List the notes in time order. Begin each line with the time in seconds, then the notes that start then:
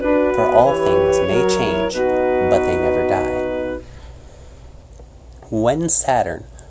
0.00 D4 F#4 B4
0.35 B3
0.64 E3 G4 C#5
1.27 F#3 F#4 A#4
1.60 E4
1.91 B2 D#4 F#4 B4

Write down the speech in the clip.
for all things may change, but they never die. When Saturn